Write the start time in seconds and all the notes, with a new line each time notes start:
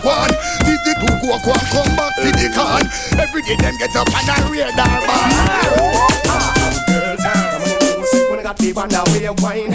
0.00 D#5
0.40 F5
1.23 G5
3.13 G#5
3.38 A#5
4.67 A5
5.07 A#5
5.52 A5
6.32 G5
6.73 F5
7.18 E5
7.59 D5
8.00 C5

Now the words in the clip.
go on. Leave the two go go and come back to the can Every day them get up and I a radar bar Girls, ah, come on in the music when I got people now with your wine.